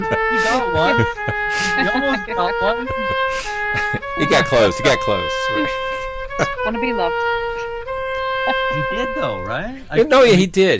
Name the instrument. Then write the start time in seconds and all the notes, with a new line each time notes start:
oboe
0.00 A4
0.58 A#4
1.15 G#4
2.29 A#4
2.85 C5
3.44 G#4
4.01 C#5
4.59 C5
6.28 C#5
6.56 B4
6.73 A#4
7.85 C5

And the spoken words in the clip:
He got one. He almost got one. he got close. He got close. Right. Want to be loved. He did though, right? I, no, yeah, he did.